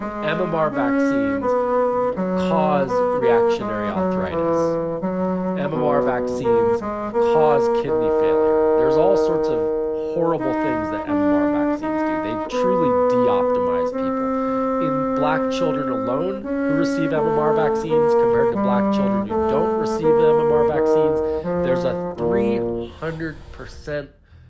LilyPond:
\new Staff \with { instrumentName = "bassoon" } { \time 4/4 \tempo 4 = 84 gis4 cis'4 b4 fis4 | b8 ais8 gis8 fis8 e4 fis4 | b,4 ais8 gis8 ais4 dis4~ | dis2~ dis8 dis'4 d'8~ |
d'8 dis'4 b2 c'8~ | c'2. cis'4 | a4 ais4 g4 a4 | ais4 dis4 f4 ais,4 | }